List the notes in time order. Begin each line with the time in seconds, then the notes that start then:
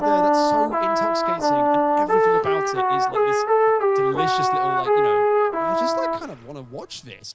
0.00 D4
0.72 E4
1.40 D4
2.08 A4
2.43 G4
2.76 F#4
3.14 G#4
3.47 A4
3.80 G4
4.16 F#4
4.85 G#4
5.52 E4